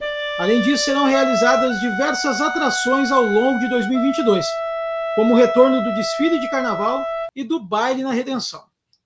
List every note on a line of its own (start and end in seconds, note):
0.00 1.12 D5
1.12 1.67 E5
1.67 3.92 F#5
3.93 7.29 E5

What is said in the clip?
Além disso, serão realizadas diversas atrações ao longo de 2022, como o retorno do desfile de carnaval e do baile na Redenção.